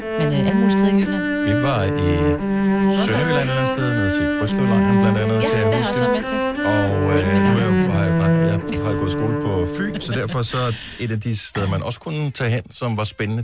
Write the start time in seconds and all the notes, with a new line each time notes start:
0.00 A3
0.32 G3
1.04 D4
1.74 D3
2.39 G3
3.09 B3
3.46 C4
3.78 D4
4.48 G3
5.17 A3
5.84 B3
6.22 C4
6.55 D4
6.89 D3
7.23 G3
7.59 F#3
7.90 E3
8.61 D3